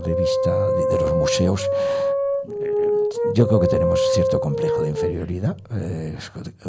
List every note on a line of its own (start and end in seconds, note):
0.00 1.55 C5
1.55 2.45 C#5
2.47 3.13 G#4
3.13 3.36 A#4
3.38 4.50 C5
4.50 4.93 A#4
4.93 5.16 A4